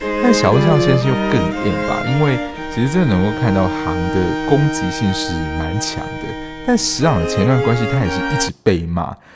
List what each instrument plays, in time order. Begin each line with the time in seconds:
0.00 cello G#3, viola D#4, violin G#4 C5
0.49 cello G3, viola F4, violin D5
0.77 cello F3
0.99 cello G3, viola D#4, violin A#4 D#5
1.51 cello G#3, violin C5 F5
2.04 cello A#3, viola D4, violin A#4
2.53 cello D#3, viola D#4, violin G5
6.99 cello C4, violin G#4 D#5
7.50 cello C#4, viola C#4, violin F5
8.01 cello A#3, violin A#4 G5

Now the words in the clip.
但小和尚先生又更 M 吧，因为其实真的能够看到航的攻击性是蛮强的。但石朗的前段关系，他也是一直被骂，